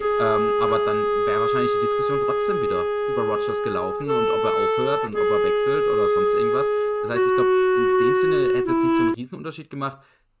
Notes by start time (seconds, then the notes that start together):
0.00 G#4
4.06 A4
5.12 G#4
7.12 F#4
8.65 E4